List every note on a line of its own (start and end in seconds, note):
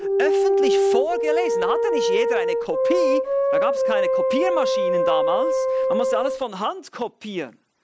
0.00 1.07 G4
1.09 2.69 A#4
2.71 3.24 C5
3.24 3.75 C#5
3.75 6.42 C5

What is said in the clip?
öffentlich vorgelesen. Da hatte nicht jeder eine Kopie. Da gab es keine Kopiermaschinen damals. Man musste alles von Hand kopieren.